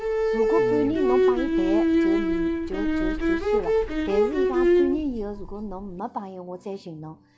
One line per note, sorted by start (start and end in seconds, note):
0.00 0.90 A4
0.94 1.35 F#4
1.35 2.71 E4
2.73 3.18 D#4
3.20 3.40 E4
3.40 3.63 G#4
3.63 3.86 A4
3.89 4.09 D#4
4.09 4.31 G#4
4.32 4.53 F#4
4.53 4.98 F4